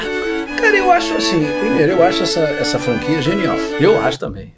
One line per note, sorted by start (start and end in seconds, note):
0.00 0.26 D4
0.00 0.24 F#4
0.00 0.46 A4
0.00 0.46 F#5
0.24 0.48 C#4
0.24 0.47 E4
0.46 0.94 B3
0.46 0.93 D4
0.46 0.95 B4
0.46 0.92 G#5
0.95 1.40 A3
0.95 1.38 E4
0.95 1.41 C#5
0.95 1.41 A5
1.38 1.86 B3
1.38 1.84 D4
1.38 1.84 B4
1.38 1.87 G#5
1.84 2.32 C#4
1.84 2.32 E4
1.84 2.76 A4
1.84 2.33 E5
2.32 2.78 D4
2.32 3.25 D4
2.32 2.79 F#5
2.78 3.25 B3
2.78 3.48 B4
2.78 3.02 G5
3.03 3.25 F#5
3.25 3.70 C#4
3.25 3.69 E4
3.25 3.69 E5
3.48 4.16 A4
3.69 3.92 D4
3.69 3.93 D4
3.69 4.15 F#5
3.92 4.16 C#4
3.92 4.15 E4